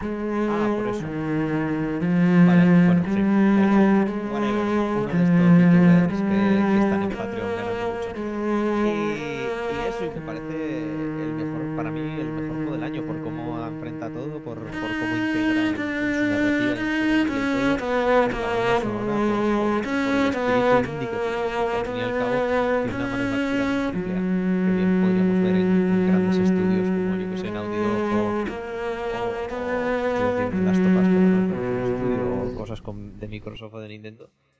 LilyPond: \new Staff \with { instrumentName = "cello" } { \time 4/4 \tempo 4 = 59 gis4 dis4 f4 g4 | gis4 f4 g4 ais4 | gis4 ais4 dis2~ | dis2~ dis8 dis'4 d'8~ |
d'8 dis'8 cis'8 b8 ais8 gis4 cis'8 | b8 ais4 b4 cis'4 fis8~ | fis2. gis4 | ais4 b4 fis4 b,4 | }